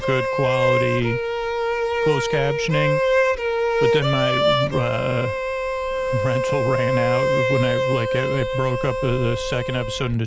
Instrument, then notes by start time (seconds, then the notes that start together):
violin
0.00 C5
1.02 A#4
2.69 C5
3.37 A#4
4.01 D5
4.70 C5